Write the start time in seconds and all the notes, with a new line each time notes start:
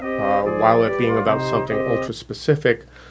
0.00 C4 G4 C5 D#5
0.44 F3 G#4 D5
0.83 G3 G4 B4
1.08 F4
1.25 C3 D#4 G4 C5
1.67 C4 G4 C5 D#5